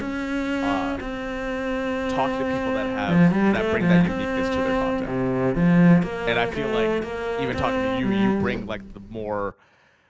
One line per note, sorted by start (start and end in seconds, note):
0.00 0.98 C#4
1.00 3.08 C4
3.08 3.31 F3
3.31 3.55 G3
3.56 3.80 A3
3.80 4.05 F3
4.07 5.06 C4
5.06 5.55 C3
5.55 6.02 F3
6.02 6.51 A#3
6.54 7.02 A3
7.02 7.52 A#3
7.53 8.02 C4
8.02 8.51 G3